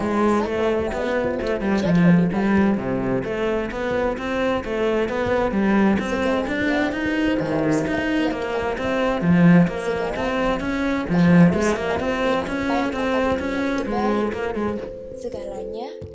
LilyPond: \new Staff \with { instrumentName = "cello" } { \time 4/4 \tempo 4 = 130 gis4 a4 b4 a8 g8 | f4 g4 c4 a4 | b4 c'4 a4 b4 | g4 c'4 d'4 dis'4 |
dis4 dis'4 ais4 c'4 | f4 ais4 c'4 cis'4 | f4 gis8 ais8 c'4 cis'4 | c'4 cis'4 gis4 ais8 gis8 | }